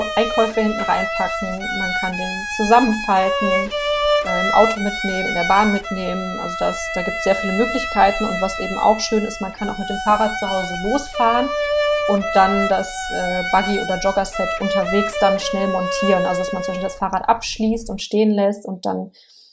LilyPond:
\new Staff \with { instrumentName = "violin" } { \time 4/4 \tempo 4 = 113 dis''4 e''2 fis''4 | gis''2 cis''4 d''4 | e''4 fis''2 e''4~ | e''1~ |
e''2 fis''2~ | fis''4 d''2 e''4 | fis''2. e''8 d''8 | e''8 d''8 cis''2. | }